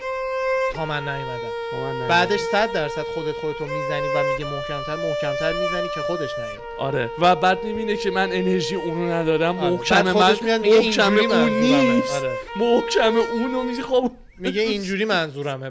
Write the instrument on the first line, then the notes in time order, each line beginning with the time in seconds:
violin
0.00 C5
0.75 A#4
3.67 C5
4.40 D5
6.57 A#4
10.97 C5
12.46 A#4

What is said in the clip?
تا من نیومدم تا من نیومدم. بعدش صد درصد خودت خودتو می‌زنی و میگه محکمتر محکمتر می‌زنی که خودش نیاد آره و بعد می‌بینه که من انرژی اونو ندارم آره. محکم من میاد میگه محکم اون. نیست آره. محکم اونو می‌خوام میگه اینجوری منظورمه.